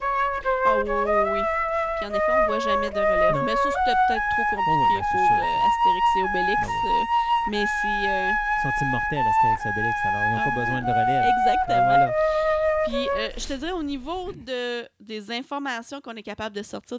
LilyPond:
\new Staff \with { instrumentName = "flute" } { \time 4/4 \tempo 4 = 144 cis''4 c''4 cis''8 dis''8 e''4~ | e''4 dis''4 cis''4 dis''4 | cis''4 fis''4 gis''4 ais''4 | gis''4 ais''2 gis''4 |
ais''2 gis''2~ | gis''2 a''4 gis''4~ | gis''2 fis''2 | f''4 dis''2 cis''4 | }